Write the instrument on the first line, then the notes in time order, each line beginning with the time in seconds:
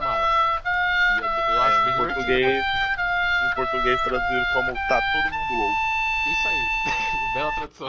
oboe
0.00 E5
0.64 F5
1.21 E5
2.07 F5
2.41 G5
2.97 F5
3.55 E5
4.12 F5
4.74 G5
5.31 A5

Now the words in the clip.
mala. E é- eu acho É, bem em divertido. português, Em português traduzido como Tá Todo Mundo Louco. Isso aí. Bela tradução.